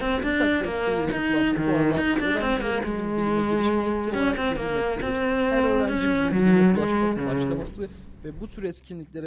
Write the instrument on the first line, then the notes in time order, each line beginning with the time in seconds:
cello
0.00 C4
0.22 D4
0.64 A#3
1.11 D#4
1.56 D#3
1.96 D#4
2.19 D4
2.40 C4
2.60 A#3
2.84 G#3
4.13 C#4
4.36 C4
4.56 A#3
5.01 C4
5.88 C#4
6.31 F#3
6.75 G#3
7.16 C#3